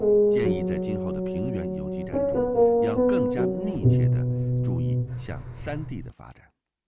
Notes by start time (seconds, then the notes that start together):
0.00 G#3
0.43 F#3
2.12 C#4
2.34 B3
2.54 A#3
2.95 B3
3.37 F#3
3.83 B2